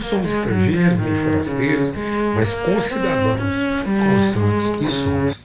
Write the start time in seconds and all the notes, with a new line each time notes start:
0.01 A#3
0.24 G#3
0.49 F#3
0.74 F3
0.97 D#3
1.46 C#3
1.95 G#3
2.42 A#3
2.90 C4
3.38 C#4
3.85 G3
4.34 G#3
4.89 C#3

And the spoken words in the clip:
somos estrangeiros nem forasteiros, mas concidadãos com os santos e somos